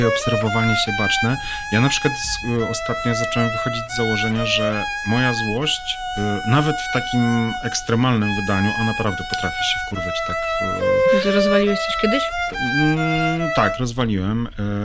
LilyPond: \new Staff \with { instrumentName = "violin" } { \time 4/4 \tempo 4 = 139 cis''8 dis''8 f''4 g''4 gis''4~ | gis''2 e''2~ | e''4 fis''4 dis''4 gis''4~ | gis''4 fis''2.~ |
fis''2. gis''4~ | gis''4 fis''2 e''4~ | e''4 c''4 d''4 e''4~ | e''8 f''8 g''4 f''4 e''4 | }